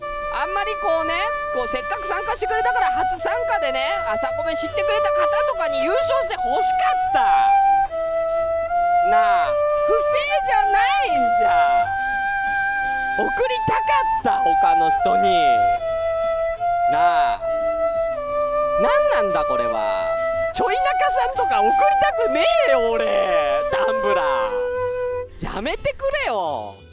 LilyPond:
\new Staff \with { instrumentName = "flute" } { \time 4/4 \tempo 4 = 76 d''2. fis''4 | e''2 d''4 e''4 | fis''4 g''4 e''4 f''4 | d''4 g''4 f''4 g''4~ |
g''4 a''4 g''4 f''4 | e''4 f''4 e''4 d''4~ | d''4 e''4 fis''4 g''4 | e''4 d''4 c''4 b'4 | }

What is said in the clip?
あんまりこうね、こうせっかく参加してくれたから初参加でね、朝ごめ知ってくれた方とかに優勝して欲しかった。なあ、不正じゃないんじゃ。送りたかった他の人に。なあ。なんなんだこれは。ちょい中さんとか送りたくねえよ、俺。タンブラー。やめてくれよ。